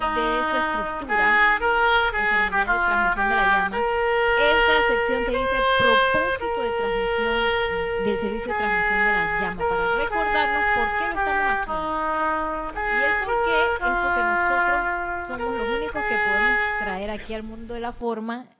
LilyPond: \new Staff \with { instrumentName = "oboe" } { \time 4/4 \tempo 4 = 113 dis'2 gis'4 ais'4 | gis'8. g'16 f'4 g'4 ais'4~ | ais'2 c''2 | ais'1 |
gis'2 ais'4 gis'4~ | gis'4 g'4 dis'2 | gis'4 ais'4 f'2~ | f'4 ais'4 gis'2 | }